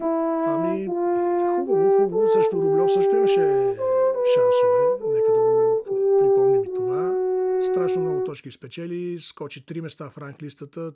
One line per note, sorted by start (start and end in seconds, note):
0.00 0.81 E4
0.86 1.66 F4
1.66 2.08 G4
2.11 2.52 A4
2.52 3.77 G4
3.77 4.14 C5
4.14 4.97 B4
5.00 5.83 A4
5.86 6.65 G4
6.65 8.31 F#4